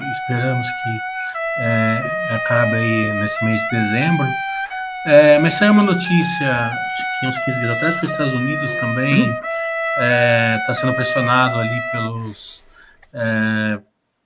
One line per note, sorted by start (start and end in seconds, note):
0.00 1.34 F#5
1.34 2.01 E5
2.01 3.36 D#5
3.36 3.69 E5
3.69 4.00 F#5
4.00 4.68 G5
4.70 6.04 F#5
6.04 6.72 G#5
6.72 7.35 F#5
7.35 8.03 E5
8.07 9.42 D#5
9.42 10.09 E5
10.09 10.76 F#5
10.76 11.44 D#5
11.45 12.12 E5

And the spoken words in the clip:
Esperamos que é, acabe aí nesse mês de dezembro. É, mas saiu uma notícia, acho que uns 15 dias atrás, que os Estados Unidos também está é, tá sendo pressionado ali pelos, é,